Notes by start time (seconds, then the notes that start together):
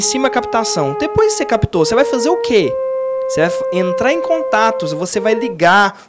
0.00 G#4
1.73 A#4
2.59 C5
5.13 A#4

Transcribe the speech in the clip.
cima a captação. Depois que você captou, você vai fazer o quê? Você vai entrar em contatos, você vai ligar,